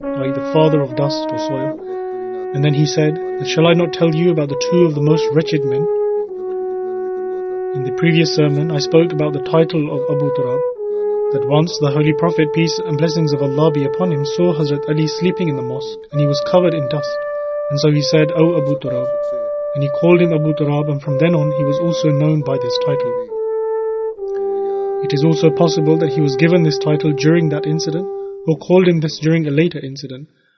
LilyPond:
\new Staff \with { instrumentName = "horn" } { \time 4/4 \tempo 4 = 67 cis'4 dis'4 fis'2~ | fis'4 b'8 a'8 gis'4 fis'4~ | fis'2. b'4 | gis'4 a'2.~ |
a'2 d''2 | c''4 d''2~ d''8 c''8~ | c''4 b'4 a'4 g'4~ | g'1 | }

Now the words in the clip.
i.e., the father of dust or soil. And then he said, Shall I not tell you about the two of the most wretched men? In the previous sermon, I spoke about the title of Abu Turab, that once the Holy Prophet, peace and blessings of Allah be upon him, saw Hazrat Ali sleeping in the mosque, and he was covered in dust. And so he said, O Abu Turab. And he called him Abu Turab, and from then on he was also known by this title. It is also possible that he was given this title during that incident or called him this during a later incident,